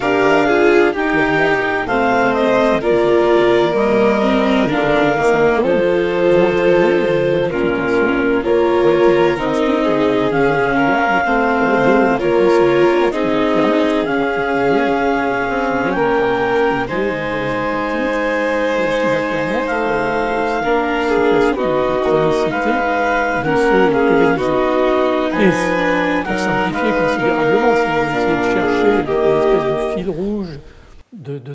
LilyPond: <<
  \new Staff \with { instrumentName = "clarinet" } { \time 4/4 \tempo 4 = 64 f''4 g''4 f''8 dis''8 d''4 | dis''4 f''4 c''2 | ais'4 cis''4 dis''4 f''4~ | f''4 cis''4 dis''4 f''4~ |
f''4 g''4 gis''2~ | gis''4 f''2 dis''4 | f''4 fis''8 f''8 dis''4 gis''4 | fis''8 f''2~ f''8 dis''4 | }
  \new Staff \with { instrumentName = "violin" } { \time 4/4 ais'8 gis'8 g'4 c''4 ais'4~ | ais'2 a'2 | f'4 ais'4. gis'4 ais'8 | c''4 ais'4 gis'2~ |
gis'4 ais'4 c''2~ | c''2 ais'8 gis'8 fis'4 | b'4 ais'8 gis'8 fis'4 b'4 | ais'8 b'8 ais'4. gis'8 g'4 | }
  \new Staff \with { instrumentName = "viola" } { \time 4/4 g'8 f'8 dis'4 c'4 f'4 | ais8 c'8 d'8 ais8 f'2 | cis'4 f'4 dis'4 cis'4 | c'4 f'4 dis'4 cis'4~ |
cis'2 dis'2~ | dis'2 d'4 dis'4~ | dis'4 cis'4 dis'4. d'8 | dis'2 d'4 ais4 | }
  \new Staff \with { instrumentName = "bassoon" } { \time 4/4 d'4 dis'4 a4 ais4 | g4 d8 dis8 f2 | ais,4 ais4 c'4 cis'4 | a4 ais4 c'4 cis'4~ |
cis'8 c'8 ais4 gis2~ | gis4 a4 ais4 b8 ais8 | gis4 ais4 b4 f4 | fis8 gis8 ais4 ais,4 dis4 | }
>>